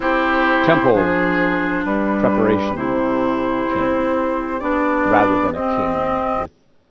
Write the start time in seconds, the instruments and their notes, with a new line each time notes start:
0.00 bassoon C4, clarinet E4, oboe G4, flute C5
0.91 bassoon F3, clarinet D4, oboe G#4
1.84 bassoon G3, oboe G4, flute B4
2.75 bassoon C3, clarinet E4, flute C5
3.68 bassoon C4
4.59 bassoon B3, clarinet D4, flute D5
5.52 bassoon C4, clarinet C4, flute D#5